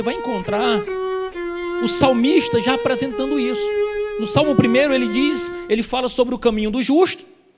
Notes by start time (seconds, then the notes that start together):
0.00 A#4
0.45 G#4
0.87 F#4
1.34 F4
2.21 A#4
3.09 G#4
4.41 F#4
4.87 F4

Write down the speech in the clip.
vai encontrar o salmista já apresentando isso. No Salmo primeiro ele diz, ele fala sobre o caminho do justo